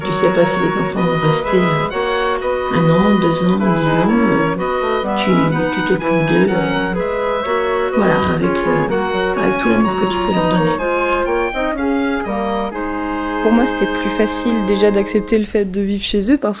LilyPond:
<<
  \new Staff \with { instrumentName = "oboe" } { \time 4/4 \tempo 4 = 125 cis''2 dis''4 e''4 | fis''4 dis''2~ dis''8 b'8~ | b'8 cis''4 dis''4 e''4 fis''8~ | fis''8 gis''4 fis''4 e''4.~ |
e''8 dis''4 cis''4 fis''4 gis''8~ | gis''8 ais''2 gis''4 g''8~ | g''8 f''4 dis''4 c''4.~ | c''1 | }
  \new Staff \with { instrumentName = "flute" } { \time 4/4 ais'2 b'2 | cis''4 b'2~ b'8 gis'8~ | gis'8 ais'4 b'2~ b'8~ | b'4. ais'4 b'4 cis''8~ |
cis''8 b'4 gis'4 ais'4 cis''8~ | cis''4. dis''8 cis''8 c''4 cis''8 | dis''8 gis'4 ais'4 gis'4.~ | gis'1 | }
  \new Staff \with { instrumentName = "clarinet" } { \time 4/4 fis'2. gis'4 | fis'2.~ fis'8 e'8~ | e'4. fis'4 b8 cis'8 dis'8~ | dis'8 e'8 dis'8 cis'4 gis'4 fis'8~ |
fis'4. f'4 fis'4. | f'8 fis'8 f'8 dis'4 f'4. | dis'8 cis'4 ais4 dis'4.~ | dis'1 | }
  \new Staff \with { instrumentName = "bassoon" } { \time 4/4 fis2 b8 ais8 gis4 | ais4 b2~ b8 e'8 | dis'8 cis'4 b8 a8 g8 gis8 b8~ | b8 e4 fis4 gis4 ais8~ |
ais8 b4 cis'8 b8 ais8 fis8 cis'8~ | cis'8 fis4 b8 ais8 gis4 ais8 | c'8 cis'4 g4 gis4.~ | gis1 | }
>>